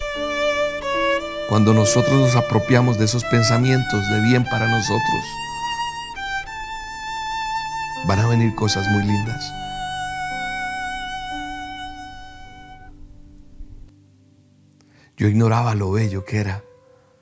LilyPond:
\new Staff \with { instrumentName = "violin" } { \time 4/4 \tempo 4 = 149 d''2 cis''4 d''4~ | d''1 | e''4 fis''2 g''4 | a''4 ais''2~ ais''16 g''8. |
a''1~ | a''4. g''4 a''8 fis''4~ | fis''1~ | fis''1 | }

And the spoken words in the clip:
Cuando nosotros nos apropiamos de esos pensamientos de bien para nosotros, van a venir cosas muy lindas. Yo ignoraba lo bello que era